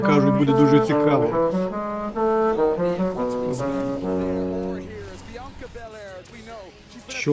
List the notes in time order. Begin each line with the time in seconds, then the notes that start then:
0.00 G3
0.46 A3
0.87 D3
1.30 E3
1.51 F#3
1.70 G#3
2.14 A3
2.55 D#3
2.76 F3
2.97 F#3
3.14 B2
3.57 C#3
4.01 F#2